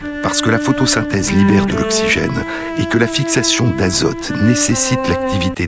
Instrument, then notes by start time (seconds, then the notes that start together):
cello
0.01 D4
1.25 G3
1.71 A3
2.12 E4
4.27 D4
4.70 C4